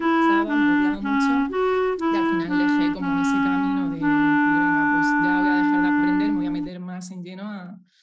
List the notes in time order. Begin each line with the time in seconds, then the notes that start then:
0.00 E4
0.46 D4
1.02 C#4
1.49 F#4
1.97 E4
2.46 D4
2.98 C#4
3.97 D4